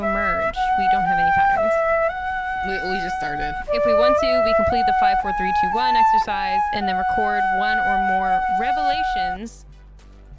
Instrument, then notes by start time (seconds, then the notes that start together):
flute
0.01 E5
0.53 F#5
1.06 G5
1.57 E5
2.08 F#5
3.67 D5
4.17 E5
4.69 F#5
5.22 G#5
5.71 A5
6.27 G#5
6.79 F#5